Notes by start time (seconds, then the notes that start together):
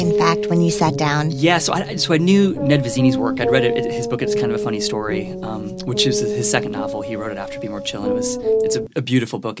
0.00 G#3
0.85 C#3
2.55 C#4
2.96 C4
3.41 A#3
4.20 G#3
5.09 F#3
5.92 G#3
6.75 C#4
8.03 B3
8.42 A3